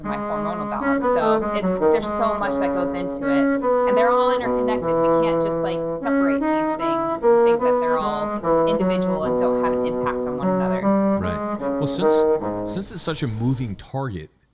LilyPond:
\new Staff \with { instrumentName = "bassoon" } { \time 4/4 \tempo 4 = 150 gis2 cis'8 b8 a8 gis8 | fis8 dis8 gis4 cis2 | cis'4 b2 b,4 | e2. cis'4 |
dis'4 e'4 ais4 b4 | gis4 e4 fis4 b,4~ | b,2 fis4 g4 | gis4 cis4 dis4 gis,4 | }